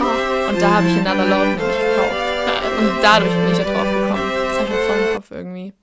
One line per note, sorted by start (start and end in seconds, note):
0.00 0.54 C4
0.00 0.52 G4
0.00 1.05 C5
0.00 0.54 E5
0.52 1.05 F3
0.52 0.77 F4
0.52 1.06 A5
0.77 1.03 E4
1.05 1.57 G3
1.05 1.56 D4
1.05 1.57 B4
1.05 1.58 G5
1.57 2.08 A3
1.57 2.08 A4
1.57 2.09 C5
1.57 2.61 F5
2.08 2.60 B3
2.08 3.11 G4
2.08 2.59 D5
2.59 3.11 C4
2.59 3.63 C5
2.59 3.13 E5
3.11 3.63 F3
3.11 3.62 A4
3.11 4.13 D5
3.64 4.16 G3
3.64 4.66 G4
3.64 4.14 B4
4.13 4.66 C4
4.13 5.17 C5
4.13 4.65 E5
4.66 5.17 A3
4.66 5.17 A4
4.66 5.17 F#5